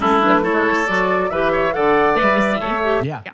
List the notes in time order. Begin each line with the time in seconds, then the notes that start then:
0.00 A3 C#4 E4 A4
0.20 D4 B4
0.42 E4 A4 C#5
0.86 F#3 F#4 D5
1.29 E3 G4 B4 E5
1.51 C#5
1.71 D3 A4 D5 F#5
2.14 B4 E5
2.21 G3
2.59 A3 A4 C#5
2.83 G4